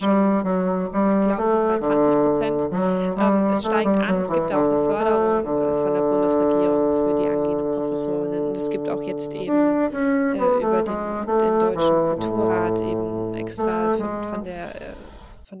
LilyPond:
\new Staff \with { instrumentName = "bassoon" } { \time 4/4 \tempo 4 = 133 g4 fis4 g4 a4 | d2 fis4 g4 | a8 g8 fis8 e8 d4 a4 | d1~ |
d1~ | d4 d'4 cis'4 b8 a8 | gis4 a4 e4 a,4~ | a,2 a4 gis4 | }